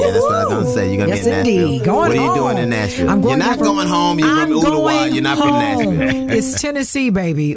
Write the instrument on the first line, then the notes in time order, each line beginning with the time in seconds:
tuba
0.00 A#3
0.61 B3
1.22 A#3
1.79 G#3
2.09 A#3
2.37 B3
2.96 C4
3.57 D4
4.16 D#4
5.35 D4
5.96 C4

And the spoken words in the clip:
Yeah, that's what I was gonna say. You're gonna yes, be in Nashville. Indeed. Going What are you home. doing in Nashville? I'm going You're not there going home. You're I'm from Ottawa. You're not from. Nashville. it's Tennessee, baby.